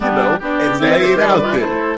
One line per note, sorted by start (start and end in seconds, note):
0.00 0.39 G3
0.00 0.37 B3
0.00 0.39 D4
0.00 0.41 G4
0.39 0.80 B3
0.39 0.79 D4
0.39 0.99 G4
0.39 0.79 D5
0.79 0.99 C4
0.79 1.20 C4
0.79 1.19 E5
1.01 1.40 G4
1.01 1.19 C5
1.19 1.61 G3
1.19 1.59 B4
1.19 1.59 D5
1.40 1.58 F4
1.58 1.97 A3
1.58 1.97 E4
1.58 1.97 A4
1.58 1.97 C5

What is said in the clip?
you know, is laid that out alignment. there.